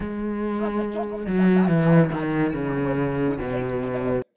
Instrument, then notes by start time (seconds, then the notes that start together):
cello
0.00 G#3
1.26 F#3
1.68 E3
2.11 D#3
2.53 C#3
3.40 B2